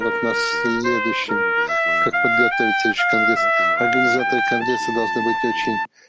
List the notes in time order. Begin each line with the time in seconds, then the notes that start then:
0.00 A#4
0.83 C5
1.28 A#4
1.68 E5
2.12 F5
2.51 G5
2.97 F5
3.36 E5
3.76 F5
4.19 G5
4.60 A5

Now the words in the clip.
вот на следующем, как подготовить следующий конгресс. Организаторы конгресса должны быть очень